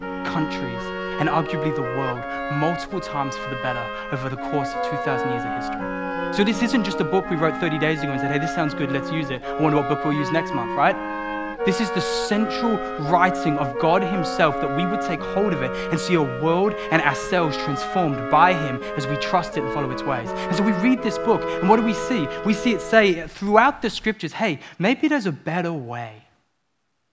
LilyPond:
<<
  \new Staff \with { instrumentName = "flute" } { \time 4/4 \tempo 4 = 83 ais'4 cis''4 dis''4 f''4 | dis''2 f''4 fis''4 | gis''4 dis''2 f''4 | cis''4 f''4 ais''4 gis''4 |
fis''2 f''4 fis''4 | f''4 dis''2. | gis''8 fis''8 e''4 dis''4 cis''4 | dis''4 e''2. | }
  \new Staff \with { instrumentName = "oboe" } { \time 4/4 ais'2~ ais'8 c''8 cis''4 | c''2 cis''2 | b'4 ais'4 gis'2~ | gis'4 cis''2 c''4 |
cis''4 dis''4 cis''2~ | cis''2. c''4 | dis''4 cis''4 c''4 cis''8 b'8 | a'4 b'2. | }
  \new Staff \with { instrumentName = "clarinet" } { \time 4/4 cis'4 fis'2 gis'4~ | gis'2. cis'4~ | cis'2 c'4 cis'4~ | cis'4 gis'4 fis'8 f'8 dis'4 |
ais'4 gis'2 ais'4 | gis'4 ais'2 gis'4~ | gis'2. e'4 | fis'4 gis'2. | }
  \new Staff \with { instrumentName = "bassoon" } { \time 4/4 fis2 dis4 cis4 | gis2 cis'8 b8 ais8 gis8 | fis8 f8 fis8 dis8 gis4 cis4 | f4 cis4 fis4 gis4 |
ais4 c'4 cis'4 ais8 c'8 | cis'4 fis2 gis4 | c'8 gis8 cis'4 gis4 a8 gis8 | fis4 e2. | }
>>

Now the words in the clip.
countries, and arguably the world multiple times for the better over the course of 2,000 years of history. So, this isn't just a book we wrote 30 days ago and said, hey, this sounds good, let's use it. I wonder what book we'll use next month, right? This is the central writing of God Himself that we would take hold of it and see a world and ourselves transformed by Him as we trust it and follow its ways. And so we read this book, and what do we see? We see it say throughout the scriptures hey, maybe there's a better way.